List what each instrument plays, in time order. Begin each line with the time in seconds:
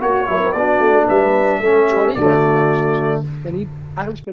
0.00 tuba A#3, trombone F#4, horn F#4, trumpet C#5
0.26 tuba F#3, trombone E4, horn A#4
0.52 tuba B3, trombone D4, horn F#4, trumpet D5
0.79 tuba A3
1.06 tuba G3, horn B4, trumpet E5
1.60 tuba A3, trombone C#4, horn A4
1.89 horn G4
2.14 tuba D3, trombone A3, horn F#4, trumpet D5